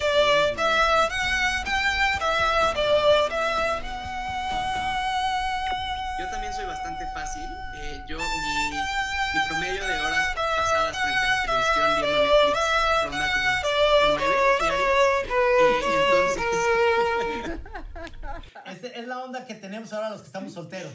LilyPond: \new Staff \with { instrumentName = "violin" } { \time 4/4 \tempo 4 = 110 d''4 e''4 fis''4 g''4 | e''4 d''4 e''4 fis''4~ | fis''1~ | fis''2. a''4 |
g''2 fis''4 e''4 | fis''4 e''4 d''4 e''4 | fis''4 d''4 cis''8. e''16 cis''4 | b'4 cis''4 ais'2 | }